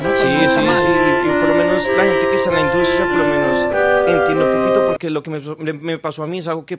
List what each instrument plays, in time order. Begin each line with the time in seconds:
0.00 double bass E4, clarinet G4 G5, horn C5
0.30 double bass C4, clarinet E4
0.63 clarinet F4 A5, double bass F4
0.94 double bass E4
1.24 double bass D4, horn D5, clarinet A#5
1.84 double bass E4, clarinet G4, horn C5
2.48 clarinet F4 A5, double bass F4
2.77 double bass E4
3.09 double bass D4, horn D5
3.40 double bass C4
3.72 double bass B3, clarinet G4 G5
4.03 clarinet F5
4.32 double bass C4, horn C5, clarinet D#5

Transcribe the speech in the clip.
¿no? Cuando Sí, no está sí, mal. sí. Y, y por lo menos la gente que está en la industria, por lo menos entiende un poquito porque lo que me, me- me pasó a mí es algo que